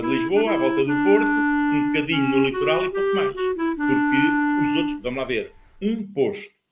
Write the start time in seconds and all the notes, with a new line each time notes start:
0.00 E4
0.33 D4
0.44 E4
0.85 D4
2.08 C#4
2.50 F#4
2.91 G4
3.34 F#4
3.55 E4
3.76 D4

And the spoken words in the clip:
de Lisboa, à volta do Porto, um bocadinho no litoral e pouco mais porque os outros, vamos lá ver, um posto